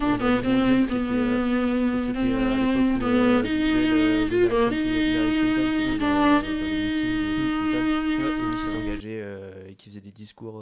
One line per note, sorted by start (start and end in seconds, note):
0.00 0.19 D4
0.19 0.41 B3
0.43 0.86 C4
0.89 2.14 B3
2.14 3.00 C4
3.01 3.43 B3
3.44 4.29 D#4
4.30 4.50 F4
4.50 4.70 A#3
4.70 5.99 D#4
6.00 6.42 D4
6.42 9.00 D#4